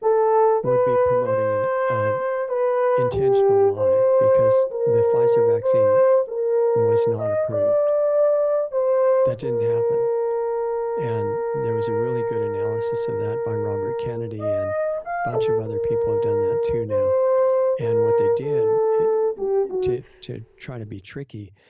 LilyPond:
\new Staff \with { instrumentName = "horn" } { \time 4/4 \tempo 4 = 96 a'4 b'4 c''2 | b'4 g'4 c''4. ais'8~ | ais'4 c''4 ais'4. dis''8 | d''2 c''4 ais'4~ |
ais'1~ | ais'2. dis''4 | f''8 a'8 ais'2 c''4~ | c''8 ais'4 a'4. g'8 fis'8 | }